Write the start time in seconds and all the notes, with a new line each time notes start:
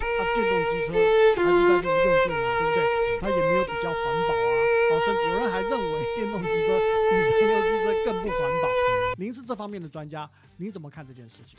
0.00 A#4
0.93 A4
1.36 F4
1.83 C5
2.28 A#4
3.24 C5
3.67 A#4
6.42 A4
8.27 B4